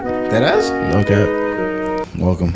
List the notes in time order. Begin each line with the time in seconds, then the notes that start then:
0.00 B3 D#4 F#4 D#5
0.51 A#3 C#4
1.03 G#3 D#4 B4
1.55 F#3 A#4